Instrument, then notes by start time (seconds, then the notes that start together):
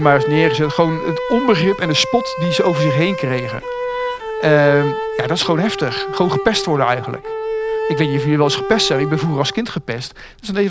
violin
0.00 A4
0.63 B4
1.79 C5
3.61 B4
4.19 A4
5.42 G4
7.22 A4
8.39 G4